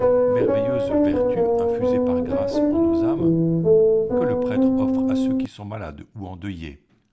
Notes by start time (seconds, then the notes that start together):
0.00 B3
0.46 C#4
0.90 D4
1.13 B3
1.35 A#3
1.80 B3
2.29 C#4
2.53 D4
2.72 E4
3.19 E3
3.63 A3
4.10 B3
4.55 C4